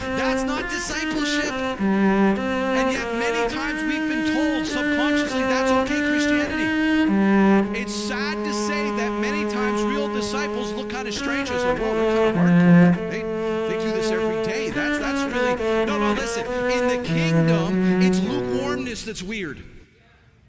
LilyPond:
\new Staff \with { instrumentName = "cello" } { \time 4/4 \tempo 4 = 102 c'4 f'8 dis'8 d'8 c'8 g4 | c'4 ais4 dis'2 | d'4 c'4 d'4 dis'4 | g4 gis2.~ |
gis2. cis'8 b8 | a4 f4 a2~ | a4 d'8 cis'8 b8 a8 gis8 ais8 | b4 e4 fis4 b,4 | }